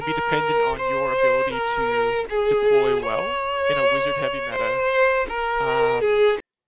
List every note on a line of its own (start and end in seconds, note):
0.00 0.75 A#4
0.78 1.50 C5
1.50 2.25 A#4
2.29 3.02 G#4
3.02 4.51 C#5
4.51 5.26 C5
5.28 6.00 A#4
6.00 6.38 G#4